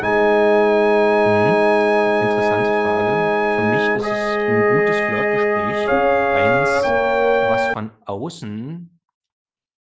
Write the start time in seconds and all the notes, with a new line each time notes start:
0.00 G#3 D#4 C5 G#5
4.02 G#4 D#5
5.84 C#4 C#5 F5
6.83 A#3 A#4 G5